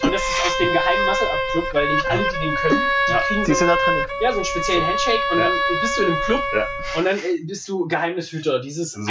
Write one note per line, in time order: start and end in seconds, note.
0.00 1.73 C5
1.74 2.03 C#5
2.03 2.32 C5
2.32 3.48 C#5
3.48 4.07 C5
4.08 6.99 C#5